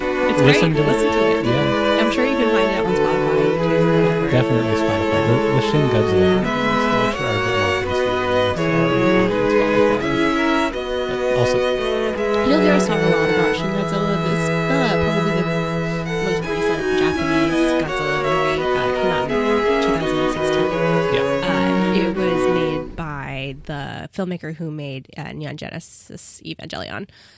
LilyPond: <<
  \new Staff \with { instrumentName = "violin" } { \time 4/4 \tempo 4 = 84 b'4 cis''4 d''4 cis''4 | b'2 cis''2 | dis''4 e''4 fis''4 dis''4 | cis''4 b'4 e''4 dis''4~ |
dis''4 e''4 fis''4 e''4~ | e''2~ e''8 fis''8 gis''4~ | gis''4 fis''8 e''8 dis''4 e''4 | dis''4 cis''2 b'4 | }
  \new Staff \with { instrumentName = "violin" } { \time 4/4 fis'8 gis'8 a'4 b'4 a'4~ | a'4 gis'4 a'2~ | a'4 b'4 cis''4 b'4 | gis'2~ gis'8 ais'8 b'4~ |
b'1~ | b'1 | e''8 dis''8 cis''4 b'8 ais'8 gis'4 | fis'8 b'4. ais'4 fis'4 | }
  \new Staff \with { instrumentName = "viola" } { \time 4/4 d'4 e'2. | fis'4 e'2. | fis'4 b4 fis'2 | e'4 dis'4 e'4 fis'4~ |
fis'4 gis'4 a'4 gis'4~ | gis'2~ gis'8 a'8 gis'8 fis'8 | e'4 fis'2 b8 cis'8 | dis'8 fis'8 gis'4 cis'8 dis'16 e'16 dis'4 | }
  \new Staff \with { instrumentName = "cello" } { \time 4/4 b4 a4 gis4 a4 | d4 e4 a4 gis4~ | gis8 fis8 gis4 ais4 b4 | e8 fis8 gis4 cis'4 b4~ |
b8 a8 gis8 fis8 e8 dis8 e4~ | e2. e'8 dis'8 | cis'8 b8 ais4 b4 gis8 ais8 | b8 dis8 e8 cis8 fis4 b,4 | }
>>